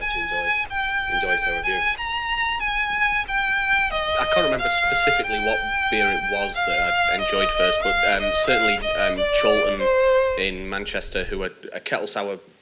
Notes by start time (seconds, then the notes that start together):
0.00 G#5
0.69 G5
1.63 G#5
1.97 A#5
2.60 G#5
3.28 G5
3.90 D#5
4.59 F5
5.23 G5
6.54 F5
7.18 D#5
7.82 F5
8.19 D#5
8.46 F5
8.81 D#5
9.17 D5
9.78 C5